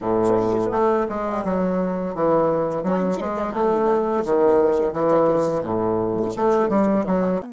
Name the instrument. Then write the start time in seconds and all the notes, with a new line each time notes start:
bassoon
0.01 A2
0.71 A3
1.08 G#3
1.44 F#3
2.14 E3
2.83 F#3
3.20 G#3
3.53 A3
4.24 D#3
4.93 E3
5.63 A2
6.35 A3
6.69 G3
7.06 F#3